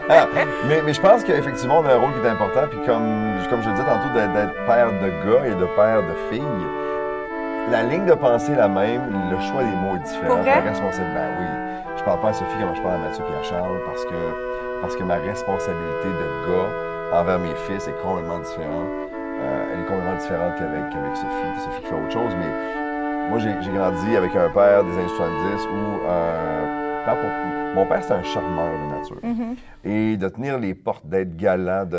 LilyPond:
<<
  \new Staff \with { instrumentName = "flute" } { \time 4/4 \tempo 4 = 66 d''4 e''2 fis''4 | g''8 fis''8 e''2 d''4 | e''4 fis''4 g''4 e''4 | fis''4 g''4. fis''8 dis''4~ |
dis''8 e''2.~ e''8~ | e''2 fis''4 g''4 | e''4 fis''4 gis''4 a''4~ | a''4 fis''2 a''4 | }
  \new Staff \with { instrumentName = "oboe" } { \time 4/4 a'4. b'8 cis''4 d''4~ | d''2 cis''4 a'4~ | a'2 b'4 a'4~ | a'4 g'8 a'8 b'8 c''8 b'4~ |
b'1~ | b'4 a'2 b'4 | a'2 b'4 cis''4~ | cis''4 a'2. | }
  \new Staff \with { instrumentName = "clarinet" } { \time 4/4 fis'4 e'4 a'2 | d'4 b'4 a'8 g'8 fis'4 | e'4 d'2 cis'4 | dis'4 e'4. a'8 fis'4~ |
fis'4 gis'2.~ | gis'8 fis'8 e'4 d'2 | e'4 d'2 e'4~ | e'4 d'2 fis'4 | }
  \new Staff \with { instrumentName = "bassoon" } { \time 4/4 d'4 cis'4 a4 d'8 cis'8 | b8 a8 g4 a4 d4 | cis'4 d'4 g4 a8 g8 | fis4 e4 a4 b4 |
b,4 e2. | e'8 d'8 cis'4 d'4 b4 | cis'4 d'4 b4 a4~ | a4 d2 d'4 | }
>>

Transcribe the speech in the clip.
mais, mais je pense qu'effectivement, on a un rôle qui est important. Puis comme, comme je le disais tantôt, d'être d'être père de gars et de père de filles, la ligne de pensée est la même, le choix des mots est différent. Pour puis vrai? La responsabilité, ben oui. Je parle pas à Sophie comme je parle à Mathieu et à Charles parce que, parce que ma responsabilité de gars envers mes fils est complètement différente. Euh, elle est complètement différente qu'avec qu'avec Sophie. Sophie qui fait autre chose, mais moi, j'ai grandi avec un père des années 70 où euh, pas pour- mon père, c'est un charmeur de nature. Et de tenir les portes, d'être galant, de.